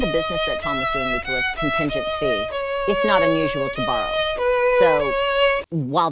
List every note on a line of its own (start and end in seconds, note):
0.00 0.61 D#5
0.61 1.24 E5
1.24 1.55 F#5
1.56 1.88 E5
1.88 2.51 D#5
2.51 3.75 C#5
3.75 4.38 D#5
4.38 4.99 B4
4.99 5.62 C#5